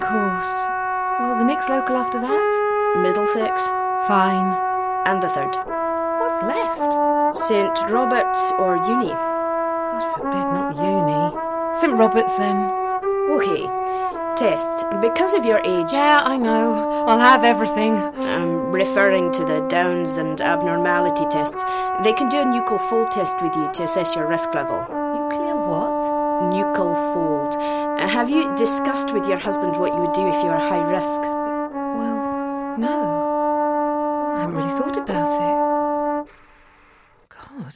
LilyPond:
\new Staff \with { instrumentName = "trombone" } { \time 4/4 \tempo 4 = 53 fis'2 gis'4 fis'4~ | fis'4 e'4 d'8 e'8 fis'4 | e'4 cis'8 d'8 e'8 fis'4 g'8 | fis'8 e'2 d'4. |
c'2 d'4 fis'4~ | fis'4 e'4 d'2~ | d'4 cis'4 d'2 | cis'4 d'4. cis'8 d'4 | }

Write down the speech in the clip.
course. Well, the next local after that? Middlesex. Fine. And the third. What's left? St. Robert's or Uni. God forbid, not uni. St Robert's then. Okay. tests. Because of your age, Yeah, I know. I'll have everything. I'm referring to the Downs and abnormality tests. They can do a nuchal fold test with you to assess your risk level. Nuclear what? Nuchal fold. Uh, have you discussed with your husband what you would do if you were high risk? Well, no. Oh, I haven't really thought about it. God,